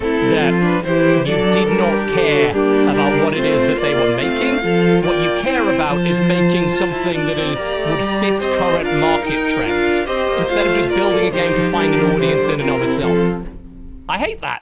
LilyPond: <<
  \new Staff \with { instrumentName = "violin" } { \time 4/4 \tempo 4 = 143 a'4. b'8 c''4 d''4 | ais'4 a'4 g'4 ais'4 | c''4 d''4 f''2 | g''2 a''2~ |
a''2 ais''2 | dis''4 f''4 g''4 f''4 | dis''4 f''4 d''4 c''4 | ais'4 c''4 ais'4 a'4 | }
  \new Staff \with { instrumentName = "violin" } { \time 4/4 e'4 f'4 g'4 a'4~ | a'8 g'4 fis'8 d'4 g'4 | f'2. a'4 | d''4 c''2.~ |
c''4 d''2. | c''4 ais'2. | c''2 ais'8 a'8 g'4~ | g'2 f'8 e'8 f'4 | }
  \new Staff \with { instrumentName = "viola" } { \time 4/4 c'4. d'8 e'4 d'4~ | d'2 ais4 d'4 | c'4 ais4 c'4 f'4~ | f'4 e'4 f'2~ |
f'2 g'2~ | g'4 f'4 dis'4 f'4 | g'4 f'2 dis'4 | d'4 g4 c'2 | }
  \new Staff \with { instrumentName = "cello" } { \time 4/4 a8 g8 f4 e4 fis4 | g4 d4 g2 | a4 ais4 a4 f4 | ais4 c'4 f2 |
f'8 e'8 d'8 c'8 ais8 a8 g4 | c'4 d'4 dis'4 d'4 | c'8 ais8 a4 ais4 dis8 f8 | g8 f8 e8 d8 c4 f4 | }
>>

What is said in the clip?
that you did not care about what it is that they were making, What you care about is making something that is would fit current market trends instead of just building a game to find an audience in and of itself. I hate that.